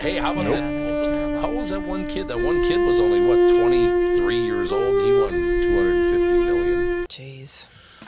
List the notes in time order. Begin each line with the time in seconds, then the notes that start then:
0.01 D4
2.34 F4
4.69 G4
5.29 F4